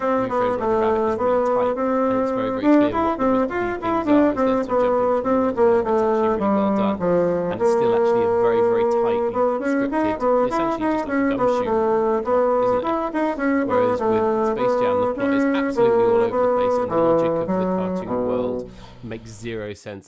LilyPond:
\new Staff \with { instrumentName = "bassoon" } { \time 4/4 \tempo 4 = 103 c'8 b8 a4 b4 c'4~ | c'8 d'8 e'8 c'8 f'8 e'8 d'8 c'8 | b4 c'8 ais8 a4 g4 | f4 ais2. |
b8 cis'8 dis'8 b8 e'8 dis'8 cis'8 b8 | a4 b4 e'8 dis'8 cis'8 b8 | a4 b4 cis'4 ais4 | b4 e4 fis4 b,4 | }